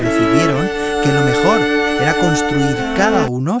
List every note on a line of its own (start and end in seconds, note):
0.00 0.55 C#4
0.00 0.52 E4
0.00 3.28 A4
0.00 0.55 E5
0.55 2.75 D4
0.55 2.77 D4
0.55 3.28 F#5
2.75 3.28 A3
2.75 3.27 C4